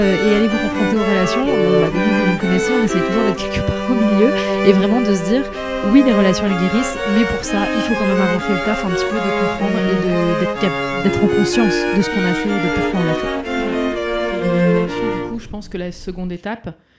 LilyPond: <<
  \new Staff \with { instrumentName = "violin" } { \time 4/4 \tempo 4 = 125 fis''4 g''8 fis''8 e''4 d''4 | g''4 fis''4 e''4 d''4~ | d''2.~ d''8 dis''8~ | dis''4. f''4 fis''4 gis''8~ |
gis''4 fis''8 f''4 fis''8 f''4 | dis''2 f''4. fis''8 | gis''4 fis''4 f''4 dis''4 | f''8 dis''8 d''4 c''4 ais'4 | }
  \new Staff \with { instrumentName = "violin" } { \time 4/4 d''4. b'8 cis''4 a'4 | b'4 a'4 g'8 a'8 b'4~ | b'2.~ b'8 c''8~ | c''4. cis''2 dis''8~ |
dis''8 c''4 cis''2~ cis''8~ | cis''4 c''4 cis''4 gis'4 | ais'2~ ais'8 gis'8 fis'4 | f'1 | }
  \new Staff \with { instrumentName = "viola" } { \time 4/4 a'4 d'4 a'8 g'8 fis'4 | d'4 c'8 d'8 e'8 fis'8 g'4~ | g'1~ | g'8 gis'2 ais'4 dis'8~ |
dis'8 gis'2 fis'8 gis'4 | ais'4 gis'2 f'4~ | f'4 dis'4 d'4 dis'8 cis'8 | c'4 ais4. a8 d'4 | }
  \new Staff \with { instrumentName = "cello" } { \time 4/4 d'8 cis'8 b8 g8 a4 d4 | g4 a8 b8 c'4 g4~ | g2.~ g8 c'8~ | c'8 gis4 cis'8 c'8 ais4 c'8~ |
c'8 gis4 cis'8 c'8 ais8 gis4 | fis4 gis4 cis2 | d'4 dis'4 ais4 b8 ais8 | a4 ais4 f4 ais,4 | }
>>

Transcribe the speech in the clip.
euh, et allez vous confronter aux relations. Bon, bah, nous, vous nous connaissez, on essaye toujours d'être quelque part au milieu et vraiment de se dire, oui, les relations, elles guérissent, mais pour ça, il faut quand même avoir fait le taf un petit peu de comprendre et d'être en conscience de ce qu'on a fait et de pourquoi on l'a fait. Ouais. Et là-dessus, du coup, je pense que la seconde étape,